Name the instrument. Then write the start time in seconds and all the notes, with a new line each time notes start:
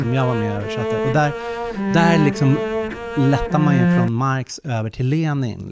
cello
0.02 A#3
0.61 A3
1.16 A#3
1.75 G3
2.33 A3
2.93 A#3
3.50 F3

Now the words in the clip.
som jag var med och översatte. Och där, där liksom lättar man ju från Marx över till Lenin.